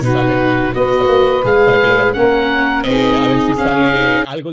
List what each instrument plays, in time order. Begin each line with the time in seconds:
0.00 tuba B2, viola D#4, saxophone F#4, oboe B4
0.72 tuba B3, viola F#4, saxophone B4, oboe D#5
1.06 tuba A#3
1.43 tuba G#3, viola G#4, oboe F5
2.13 tuba A#3, viola C#4, saxophone A#4, oboe F#5
2.83 tuba C4, saxophone G#4, oboe D#5
2.89 viola D#4
3.56 viola C#4, tuba C#4, oboe F5
3.93 viola D#4